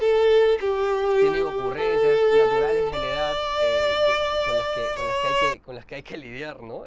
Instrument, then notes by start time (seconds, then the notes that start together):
violin
0.00 A4
0.60 G4
1.76 A4
2.92 D5
4.96 C#5